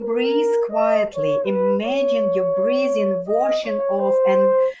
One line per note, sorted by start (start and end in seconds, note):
0.00 0.70 A#4
0.70 1.06 D#5
1.12 1.44 C#5
1.44 1.81 B4
1.83 3.26 C#5
3.26 3.63 D#5
3.64 3.98 C#5
3.98 4.72 C5